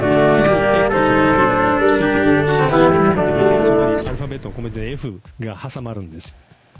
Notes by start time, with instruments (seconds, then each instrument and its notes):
0.00 tuba D3, cello A3, trumpet F#4, flute D5
0.46 tuba G3, cello A#3, trumpet G4
0.88 cello D#4, trumpet A4, flute C5
1.34 tuba F#3, cello D4
1.79 tuba G3, flute A#4
2.00 trumpet G4
2.24 tuba D3, flute A4
2.46 trumpet F#4
2.58 cello C4
2.69 tuba E3, cello B3, trumpet E4, flute G4
2.92 cello A3
3.00 cello G3
3.12 tuba F#3, cello A3, trumpet D4, flute F#4
3.36 tuba G3
3.59 tuba A3, flute E4